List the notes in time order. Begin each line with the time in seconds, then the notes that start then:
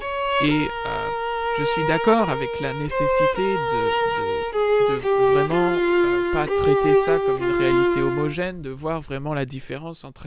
0.00 C#5
0.49 A#4
2.90 C5
3.34 A#4
4.52 G#4
5.03 G4
5.51 F4
6.47 G4
7.39 F4